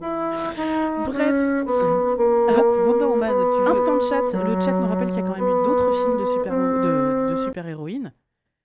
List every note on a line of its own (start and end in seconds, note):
0.00 0.54 E4
0.56 1.10 D#4
1.12 1.65 C#4
1.65 2.17 B3
2.17 3.24 A#3
3.25 4.31 B3
4.31 5.37 F#3
5.37 6.44 B3
6.48 7.53 C4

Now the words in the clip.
bref. Euh, Donc, Wonder Woman, tu veux. Instant chat, le chat nous rappelle qu'il y a quand même eu d'autres films de super de, de super héroïnes.